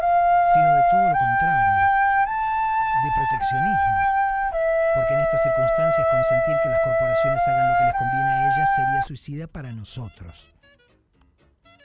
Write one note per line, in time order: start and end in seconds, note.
0.00 1.13 F5
1.13 2.25 G5
2.25 3.39 A5
3.39 4.52 G5
4.52 7.35 E5
7.35 7.91 F5
7.92 9.05 G5